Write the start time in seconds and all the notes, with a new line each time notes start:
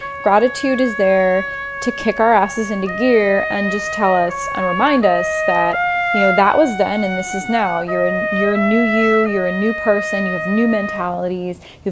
0.00 C#5
2.85 D#5
4.29 C#5
5.01 D#5
5.72 F5
6.42 F#5
7.87 D#5
8.54 E5
9.25 D#5